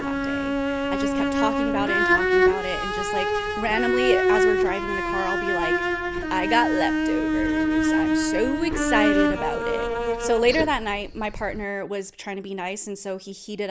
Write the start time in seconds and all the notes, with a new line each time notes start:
0.00 C#4
1.87 F4
2.18 F#4
2.50 G#4
3.72 F#4
4.66 F4
6.22 D#4
8.76 D4
9.34 A#3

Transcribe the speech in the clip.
that day. I just kept talking about it and talking about it. And just like randomly, as we're driving in the car, I'll be like, I got leftovers. I'm so excited about it. So later that night, my partner was trying to be nice, and so he heated